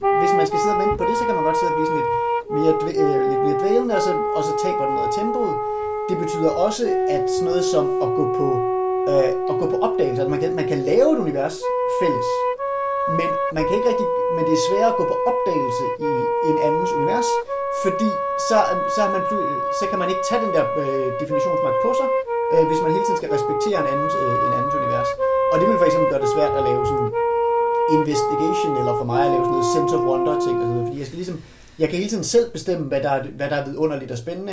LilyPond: \new Staff \with { instrumentName = "saxophone" } { \time 4/4 \tempo 4 = 62 g'8 gis'8 ais'4. gis'8 g'4 | gis'2. fis'4~ | fis'1 | b'4 cis''4 b'2~ |
b'8 ais'4. cis''2~ | cis''2 c''4 ais'4 | gis'8 cis''4. c''4 gis'4 | ais'4 gis'4 f'2 | }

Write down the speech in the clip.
hvis man skal sidde og vente på det, så kan man godt sidde og blive sådan lidt mere, øh, lidt mere dvælende, og så, og så taber den noget af tempoet. Det betyder også, at sådan noget som at gå på, øh, at gå på opdagelse, at man kan, man kan lave et univers fælles, men man kan ikke rigtig, men det er sværere at gå på opdagelse i en andens univers, fordi så, så, har man, så kan man ikke tage den der øh, definitionsmagt på sig, øh, hvis man hele tiden skal respektere en andens, øh, en andens univers. Og det vil for eksempel gøre det svært at lave sådan investigation, eller for mig at lave sådan noget sense of wonder ting, altså, fordi jeg skal ligesom, jeg kan hele tiden selv bestemme, hvad der er, hvad der er vidunderligt og spændende